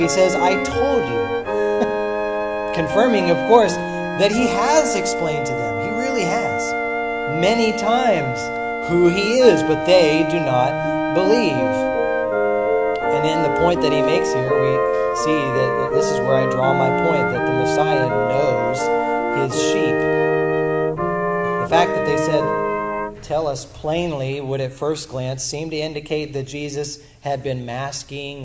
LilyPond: <<
  \new Staff \with { instrumentName = "trumpet" } { \time 4/4 \tempo 4 = 83 f''4 g''4 gis''2 | g''4 gis''4 f''2~ | f''1~ | f''4 g''2.~ |
g''4 f''2 dis''4~ | dis''4 d''4 dis''4 f''4 | g''4 f''2 dis''4~ | dis''4 d''4 dis''4 c''4 | }
  \new Staff \with { instrumentName = "horn" } { \time 4/4 gis'4 ais'4 c''2~ | c''2 ais'2~ | ais'1~ | ais'1 |
c''2 ais'8 gis'8 g'4 | c''4 ais'2 gis'4 | g'4 c''4 ais'8 f'8 g'4~ | g'4 gis'4 ais'4. gis'8 | }
  \new Staff \with { instrumentName = "trombone" } { \time 4/4 cis'2 dis'2~ | dis'2 d'2~ | d'1~ | d'4 dis'2.~ |
dis'2 d'4 dis'4 | f'2 ais8 c'8 d'4 | dis'2 d'4 ais4~ | ais4 f'4 dis'2 | }
  \new Staff \with { instrumentName = "tuba" } { \time 4/4 cis'8 c'8 ais4 gis2 | c'4 f4 ais2~ | ais1~ | ais4 dis'4 dis4 dis'8 d'8 |
c'8 ais8 gis8 a8 ais4 c'8 ais8 | a4 ais8 gis8 g4 f4 | dis4 gis4 ais4 dis4~ | dis4 f4 g8 dis8 gis4 | }
>>